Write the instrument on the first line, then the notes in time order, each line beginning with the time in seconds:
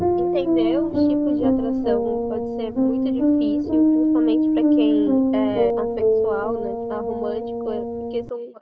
tuba
0.00 F4
0.44 E4
0.93 D4
1.41 C4
1.83 A#3
2.75 C4
3.18 D4
3.68 D#4
4.60 D4
5.06 C4
5.55 A#3
5.98 A3
6.42 A#3